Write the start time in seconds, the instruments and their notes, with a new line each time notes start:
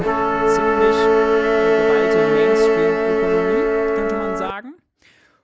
0.00 cello A3, trombone C#4, viola A4
0.06 trumpet A4
1.40 trumpet E5